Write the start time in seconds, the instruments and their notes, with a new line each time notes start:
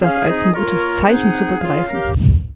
0.00 clarinet C#4, tuba C#4, trumpet G#4, flute F5
0.26 tuba C4, clarinet D#4, flute D#5
0.52 tuba A#3, clarinet F4, trumpet A#4, flute C#5
1.06 tuba C4, clarinet D#4, trumpet G#4, flute F#5
1.60 tuba C#4, clarinet F4, flute F5
1.87 clarinet G4, trumpet A#4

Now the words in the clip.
das als ein gutes Zeichen zu begreifen.